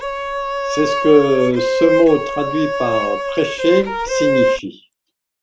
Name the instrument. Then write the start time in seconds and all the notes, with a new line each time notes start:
violin
0.00 C#5
1.55 C5
2.07 C#5
3.57 C5
3.85 A#4
4.07 C5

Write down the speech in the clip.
C'est ce que ce mot traduit par prêcher signifie.